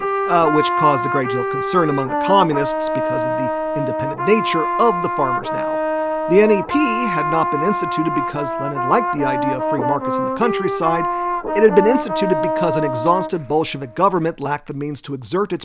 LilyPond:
\new Staff \with { instrumentName = "trombone" } { \time 4/4 \tempo 4 = 144 g'4 f'2 g'4~ | g'4 d'4 dis'2~ | dis'2 f'2~ | f'4 dis'2. |
f'1 | e'4 f'4 d'4 dis'8 d'8 | c'4 g'4 f'4. dis'8 | d'4 dis'2. | }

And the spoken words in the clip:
uh, which caused a great deal of concern among the communists because of the independent nature of the farmers now. The NEP had not been instituted because Lenin liked the idea of free markets in the countryside it had been instituted because an exhausted Bolshevik government lacked the means to exert its